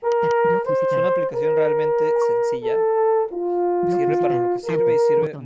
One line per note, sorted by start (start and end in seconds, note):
0.02 0.65 A#4
0.65 1.31 C5
1.33 2.62 A#4
2.62 3.28 A4
3.31 4.62 F4
4.63 5.27 A#4